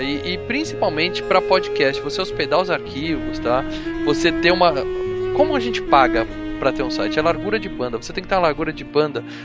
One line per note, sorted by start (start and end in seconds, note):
0.00 3.03 G#4
3.03 3.83 D#4
3.83 4.64 E4
4.65 5.87 F#4
5.87 6.28 E4
6.28 7.91 D#4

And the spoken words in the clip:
E, e principalmente para podcast, você hospedar os arquivos, tá? Você ter uma. Como a gente paga para ter um site? É largura de banda. Você tem que ter uma largura de banda